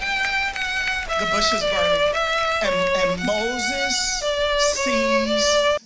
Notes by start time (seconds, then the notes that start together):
0.00 G5
0.54 F#5
1.08 E5
1.61 D5
2.12 E5
2.64 C#5
3.17 F#5
4.21 D5
4.76 C#5
5.26 D5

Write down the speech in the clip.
The bush is burning. And, and Moses sees